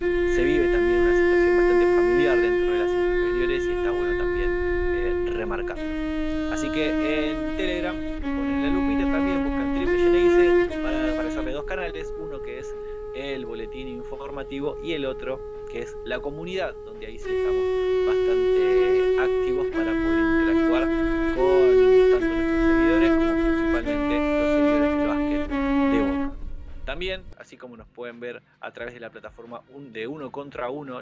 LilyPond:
\new Staff \with { instrumentName = "viola" } { \time 4/4 \tempo 4 = 73 f'1~ | f'2. dis'4~ | dis'2 cis'2 | f'4 dis'4 gis'2~ |
gis'1~ | gis'4 fis'2. | e'2 fis'4 e'4~ | e'4 d'2 cis'4 | }